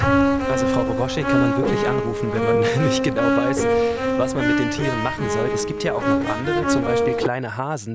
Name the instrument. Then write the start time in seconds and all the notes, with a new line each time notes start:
double bass
0.00 C#4
0.39 C4
1.22 C#4
1.65 G#3
2.35 A#3
2.75 C4
3.16 C#4
3.59 A#3
3.96 C4
4.37 D4
4.80 D#4
5.18 G#3
6.01 C#4
6.24 D#4
6.44 F4
6.62 C#4
6.82 A#3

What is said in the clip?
Also Frau Rogosche kann man wirklich anrufen, wenn man nicht genau weiß, was man mit den Tieren machen soll. Es gibt ja auch noch andere, zum Beispiel kleine Hasen.